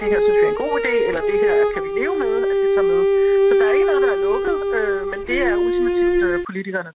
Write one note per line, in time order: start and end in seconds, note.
0.00 0.55 G#4
0.55 1.14 A#4
1.18 1.73 G#4
1.73 5.26 G4
5.27 6.45 F4